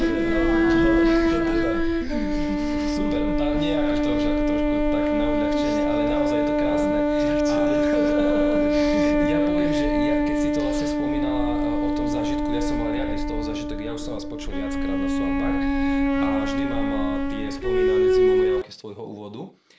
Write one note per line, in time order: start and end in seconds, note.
0.00 2.07 E4
2.07 14.48 D4
14.51 17.61 C#4
17.61 18.62 F#4